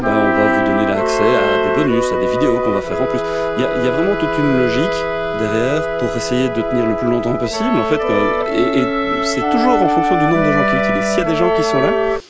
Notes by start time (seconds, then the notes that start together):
0.00 C4 E4 G4 E5
0.93 A3 F#4 C5
1.87 B3 B4 D#5
2.80 E3 G#4 E5
6.56 E4
7.50 A3 A4 C#5
7.97 B3 D5
8.44 C#4 E5
9.38 D4 F#5
9.87 D5
10.31 G3 B4 E5
11.23 A3 A4 C#5
11.72 G4